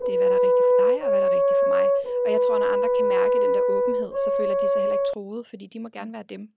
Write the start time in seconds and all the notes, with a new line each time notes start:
0.00 B4
1.00 C#5
2.04 B4
4.11 C#5